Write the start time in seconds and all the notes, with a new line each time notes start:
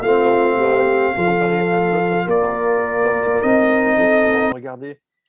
0.00 A3 C4 F4 F5
0.56 G4
1.15 F3 F4 A4
2.25 A#3 A#4 D5
3.41 C4 D#4 D#5
3.96 A4